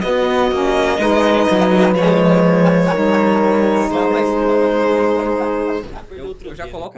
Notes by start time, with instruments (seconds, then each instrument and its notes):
0.00 saxophone B3, cello B3, horn F#4, violin D#5
0.51 cello A#3, saxophone C#4
0.98 cello G#3, saxophone D#4, horn B4
1.50 cello F#3
1.95 cello F3, saxophone G#3, violin C#5
2.90 saxophone D#4, horn A#4
2.96 cello G3
3.89 cello G#3, horn G#4, violin C5